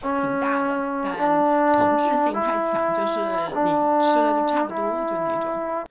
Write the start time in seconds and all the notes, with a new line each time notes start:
0.03 C#4
1.18 D4
2.33 E4
3.54 D4
4.69 E4